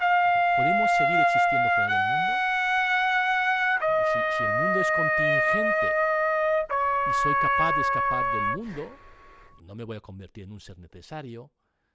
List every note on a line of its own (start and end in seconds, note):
0.00 1.88 F5
1.88 3.79 F#5
3.81 6.66 D#5
6.69 8.60 C#5